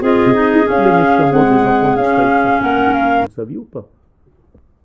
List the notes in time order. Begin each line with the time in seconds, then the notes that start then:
0.00 C4 F4 G#4 D#5
0.34 D#4
0.65 C#4 F5
1.31 G#3 C4 F#5
1.96 C#4 F5
2.61 A#3 A#4 F#5
2.93 F5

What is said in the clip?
de toutes les Neshamot des enfants d'Israël qui sont sortis d'Égypte. Vous le saviez ou pas?